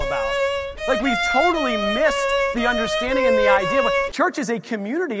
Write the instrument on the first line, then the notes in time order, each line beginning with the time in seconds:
violin
0.00 C#5
0.77 D#5
1.03 F5
1.53 D#5
2.04 C#5
2.57 D#5
3.09 C5
3.58 C#5